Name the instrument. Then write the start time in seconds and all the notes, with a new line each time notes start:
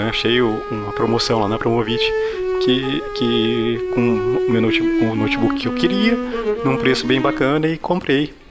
viola
0.00 G#4
1.87 A4
2.33 F#4
2.82 G#4
3.75 F#4
4.67 E4
5.14 C#4
5.62 B3
6.32 A#3
6.43 G#3
6.55 A#3
7.02 D#4